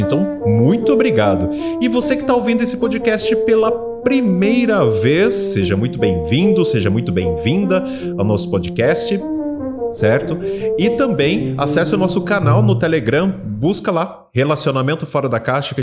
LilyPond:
\new Staff \with { instrumentName = "tuba" } { \time 4/4 \tempo 4 = 150 d'4 ais4 a4 d'4 | e'4 d'8 c'8 b4 c'8 ais8 | a4 ais4 b4 c'4 | a4 g4 f4 ais4 |
a4 f4 ais4 c'4 | f2 ais4 dis'8 d'8 | c'8 ais8 a8 f8 g8 a8 ais4 | dis8 c8 d8 dis8 f4 ais,4 | }